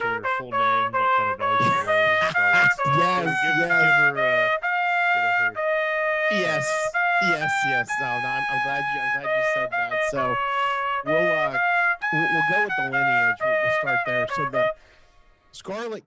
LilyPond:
\new Staff \with { instrumentName = "trumpet" } { \time 4/4 \tempo 4 = 130 ais'8 c''8 cis''4 c''4 cis''4 | dis''4 f''4 cis''4 fis''4 | f''4 dis''4 f''2 | dis''2. f''4 |
g''4 gis''2. | dis''4 f''8 dis''8 cis''2 | dis''4 f''4 gis''4. fis''8 | f''4 dis''4 f''8 dis''8 cis''8 dis''8 | }